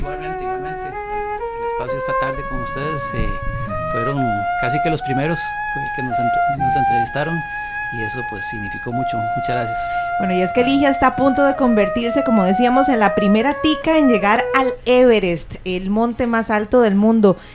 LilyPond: \new Staff \with { instrumentName = "flute" } { \time 4/4 \tempo 4 = 130 fis'2 gis'4 ais'4 | c''4 cis''2. | dis''4 f''4.~ f''16 fis''8 gis''8.~ | gis''4~ gis''16 f''4 g''4 gis''8.~ |
gis''2.~ gis''16 f''8.~ | f''1 | fis''4 dis''4 e''4 fis''4 | dis''4 cis''4 dis''8. cis''16 b'4 | }